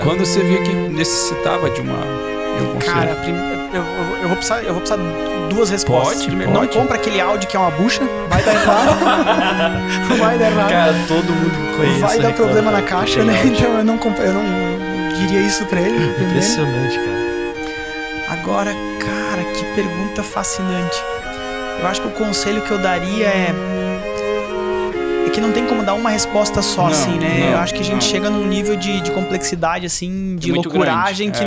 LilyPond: <<
  \new Staff \with { instrumentName = "violin" } { \time 4/4 \tempo 4 = 65 c''4 cis''4 dis''4 f''4 | fis''4 dis''4 f''2~ | f''4 ais''4 gis''8 fis''8 gis''4 | fis''4 f''4 dis''4 f''4 |
g''4 gis''2 g''4 | gis''2 fis''2 | f''4 dis''2 f''4~ | f''4 dis''2 f''4 | }
  \new Staff \with { instrumentName = "violin" } { \time 4/4 a'4 ais'4 gis'2 | ais'4 gis'2 cis''4~ | cis''2 b'8 ais'8 b'4 | ais'4. gis'8 g'8 dis'8 ais'4~ |
ais'1 | c''2 cis''4 dis''4 | cis''2 c''8 ais'8 gis'4 | ais'2 gis'2 | }
  \new Staff \with { instrumentName = "viola" } { \time 4/4 f'2 dis'4 cis'4~ | cis'4 dis'4 cis'4 gis'4 | ais'4 dis'2 d'4 | dis'4 d'4 dis'8 gis'8 d'4 |
dis'4 f'8 dis'8 f'4 dis'4~ | dis'2 ais'4 gis'4~ | gis'4 ais'4 gis'8 fis'8 f'8 dis'8 | cis'2 c'4 gis4 | }
  \new Staff \with { instrumentName = "cello" } { \time 4/4 f4 ais4 c'4 cis'4 | ais4 c'4 cis'4. c'8 | ais8 gis8 g4 fis4 f4 | fis8 gis8 ais4 c'4 ais4 |
dis'4 d'2 dis'4 | gis2 ais4 c'4 | cis'4 fis4 gis4 cis'8 c'8 | ais8 gis8 fis4 gis4 cis4 | }
>>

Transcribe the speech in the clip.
Quando você viu que necessitava de uma de um conselho. Cara, prim- eu, eu- eu vou precisar, eu vou precisar duas respostas. Pode, Primeiro, pode. não compra aquele áudio que é uma bucha, vai dar errado. vai dar errado. Cara, todo mundo que eu conheço vai dar problema na caixa, né? Então eu não comprei, eu não eu, diria isso pra ele. primeiro. Impressionante, cara. Agora, cara, que pergunta fascinante. Eu acho que o conselho que eu daria é. É que não tem como dar uma resposta só, Não, assim, né? não, eu acho que a gente não. chega num nível de, de complexidade, assim, de muito loucuragem grande, que é.